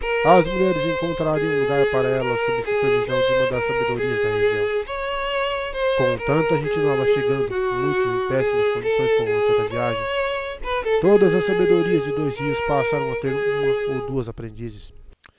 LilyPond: \new Staff \with { instrumentName = "violin" } { \time 4/4 \tempo 4 = 136 ais'4 c''2 gis'4~ | gis'4 ais'4 gis'4 c''4 | ais'4 gis'2 cis''4~ | cis''4 c''4 ais'4 gis'4~ |
gis'4 fis'2 gis'4 | a'4 gis'4 cis''2 | b'8 a'8 gis'2. | ais'2 gis'2 | }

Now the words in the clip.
as mulheres encontrariam um lugar para ela sob supervisão de uma das sabedorias da região. Com tanta gente nova chegando, muitos em péssimas condições por conta da viagem, todas as sabedorias de dois rios passaram a ter uma ou duas aprendizes,